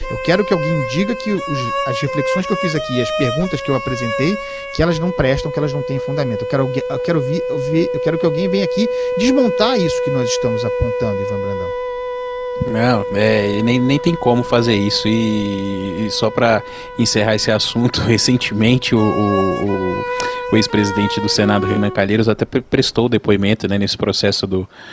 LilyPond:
\new Staff \with { instrumentName = "violin" } { \time 4/4 \tempo 4 = 87 c''2 cis''4 c''8 cis''8 | dis''4 cis''2 b'4~ | b'1~ | b'1~ |
b'1~ | b'1~ | b'2.~ b'8 cis''8~ | cis''8 b'4. ais'4 fis'4 | }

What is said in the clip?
Eu quero que alguém diga que os, as reflexões que eu fiz aqui, as perguntas que eu apresentei, que elas não prestam, que elas não têm fundamento. Eu quero, eu quero, vi, eu, vi, eu quero que alguém venha aqui desmontar isso que nós estamos apontando, Ivan Brandão. Não, é, nem, nem tem como fazer isso. E, e só para encerrar esse assunto, recentemente o, o, o ex-presidente do Senado, Renan Calheiros, até prestou depoimento né, nesse processo do,